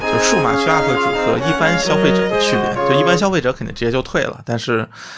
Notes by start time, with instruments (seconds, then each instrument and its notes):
0.00 cello C4, trombone D#4, clarinet G#4, violin G#5
0.46 cello C#4, trombone C#4, violin F5
0.70 trombone D#4
0.95 trombone F4
1.13 cello C4, trombone D#4
1.38 cello A#3, trombone C#4, clarinet C#5, violin F#5
1.58 cello G#3, violin F5
1.85 cello F#3, trombone A#4, violin D#5
2.30 cello G#3, trombone G#4, clarinet C5
2.52 trombone F#4
2.75 cello C#3, trombone F4, clarinet G#4, violin C#5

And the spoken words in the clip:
就数码区 UP 主和一般消费者的区别。就一般消费者肯定直接就退了，但是